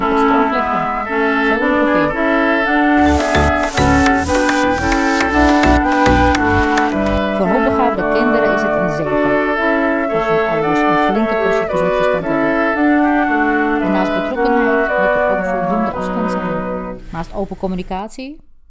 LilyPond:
<<
  \new Staff \with { instrumentName = "flute" } { \time 4/4 \tempo 4 = 113 a'4 e''2 d''4 | e''4 fis''4 e''4 fis''4 | g''2 fis''4 g''4 | fis''4 e''2 d''4~ |
d''2 e''2 | fis''4 e''4 d''4 e''4 | fis''2 e''4 fis''8 e''8 | d''4 cis''4 b'2 | }
  \new Staff \with { instrumentName = "oboe" } { \time 4/4 e'2 a'4. gis'8 | a'2 gis'4 a'4 | b'4 a'2 b'4 | fis'4 b'4 a'8 e'8 fis'4~ |
fis'4 a'2 cis''4 | d''4 cis''4 b'4 a'4~ | a'8 g'8 fis'4 b'4 fis'4~ | fis'4. e'8 dis'2 | }
  \new Staff \with { instrumentName = "clarinet" } { \time 4/4 cis'4 b4 cis'4 d'4 | e'4 d'4 b4 cis'4 | d'4 e'4 d'2~ | d'2 cis'4 a4~ |
a4 fis'4 e'4 a'4~ | a'4. g'8 fis'4 e'4 | d'2. cis'4 | b4 ais4 fis2 | }
  \new Staff \with { instrumentName = "bassoon" } { \time 4/4 a4 gis4 a4 b4 | cis'4 d'2 cis'4 | b4 cis'4 d'4 b4 | a4 g4 a4 d4~ |
d4 d'4 cis'4 a4 | d'4 a4 b4 cis'4 | d'4 a4 gis4 ais4 | b4 fis4 b,2 | }
>>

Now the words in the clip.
op het strand liggen. Zo ongeveer. Voor hoogbegaafde kinderen is het een zegen als hun ouders een flinke portie gezond verstand hebben. En naast betrokkenheid moet er ook voldoende afstand zijn. Naast open communicatie